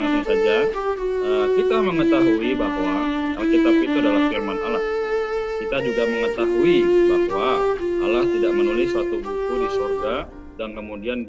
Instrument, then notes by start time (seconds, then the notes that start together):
viola
0.00 D4
0.25 A4
0.74 G4
0.97 F#4
1.91 E4
2.41 D4
3.38 E4
3.86 D4
4.33 A4
5.78 A#4
6.37 F4
7.29 G4
7.79 F4
9.24 G4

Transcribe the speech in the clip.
langsung saja eh, kita mengetahui bahwa Alkitab itu adalah firman Allah. Kita juga mengetahui bahwa Allah tidak menulis suatu buku di surga dan kemudian